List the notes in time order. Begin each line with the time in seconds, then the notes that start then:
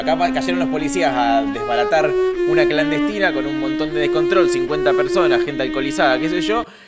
0.00 C4
0.78 C#4
1.55 G#4
1.95 F#4
2.34 F4
2.73 D4
3.13 D#4
3.90 F4
4.69 F#4
5.07 F4
5.48 D#4